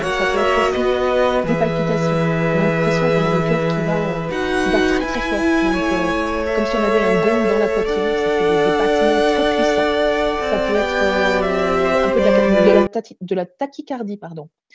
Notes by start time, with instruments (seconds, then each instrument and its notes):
0.00 cello A#3, viola F#4, violin C#5 F#5
0.36 violin E5
0.71 cello B3, violin B4 D#5
1.43 cello E3, viola G#4, violin E5
4.30 cello D#4, viola F#4, violin F#5
5.00 cello E4, viola E4, violin G#5
5.72 cello A3, violin C#5
6.46 viola A4, violin E5
7.85 cello D4, violin D5 F#5
10.40 cello C4
10.72 cello B3, viola G4, violin G5
11.41 cello C4, violin E5
11.83 violin C5
12.17 cello G3, violin D5
12.51 viola F4, violin B4